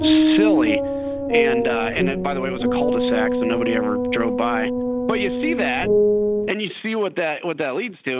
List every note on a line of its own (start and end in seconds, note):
0.00 0.65 D#4
0.65 1.29 C#4
1.29 1.94 A#3
1.98 2.59 F#3
2.59 5.82 B3
5.83 6.48 G#3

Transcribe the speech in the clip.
silly. And uh and it, by the way it was a cul-de-sac so nobody ever drove by. But you see that and you see what that what that leads to.